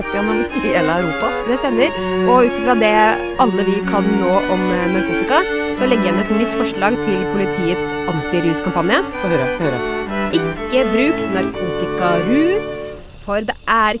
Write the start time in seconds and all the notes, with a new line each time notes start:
0.00 D#4 G4 A#4 G5
0.26 D4 F4
0.49 C4 D#4 C5 G#5
0.75 F#5
0.95 C#4 G#4 C#5 F5
1.20 B3
1.45 A#3 A#5
1.67 G#3 F4
1.93 F#3 F#4
2.40 C#4 F4 G#5
2.85 A#3
3.35 F#3 F#4 A#5
3.81 C#4 A#4 F#5
4.32 B3 D4 B4
4.79 C#4 E4 G5
5.06 A4
5.26 D4 F#5
5.76 G3 B4 E5
6.25 A3 C#4 A4
6.71 D3 D4 F#5
8.21 D4
8.65 C#4
9.11 B3 B4 G5
9.60 A3 F#4 F#5
10.06 G3 B4 E5
10.31 E3 G4 F#5
10.45 G5
10.55 A3 A4 E5
10.79 B3
11.05 A2 C#4
11.30 G4
11.52 D3 A3 F#4 D5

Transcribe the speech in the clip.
opp gjennom hele Europa. Det stemmer. Og ut ifra det alle vi kan nå om eh, narkotika, så legger jeg igjen et nytt forslag til politiets antiruskampanje. Få høre, få høre. Ikke bruk narkotikarus, for det er